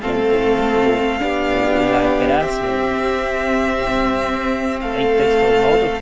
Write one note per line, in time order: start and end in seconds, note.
0.00 1.21 A3
0.00 1.19 C4
0.00 1.20 A4
0.00 2.39 F5
1.19 2.41 B3
1.19 2.39 D4
1.19 4.81 G4
2.39 6.00 C4
2.39 4.81 C4
2.39 4.79 E5
4.80 6.00 A3
4.80 6.00 A4
4.80 6.00 F5